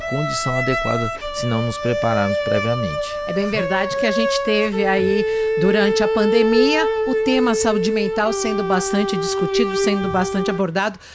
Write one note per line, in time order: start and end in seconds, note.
0.00 1.18 E5
1.21 3.55 D5
3.55 4.71 C#5
4.71 8.24 A4
8.25 10.60 G4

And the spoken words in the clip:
condição adequada se não nos prepararmos previamente. É bem verdade que a gente teve aí durante a pandemia o tema saúde mental sendo bastante discutido, sendo bastante abordado,